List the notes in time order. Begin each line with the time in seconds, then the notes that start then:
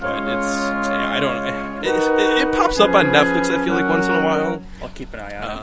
0.00 C#3 G#3 F4 C#5
1.79 D#3 D#4 F#4 B4
2.74 F3 C#4 G#4
3.66 F#3 F#4 A#4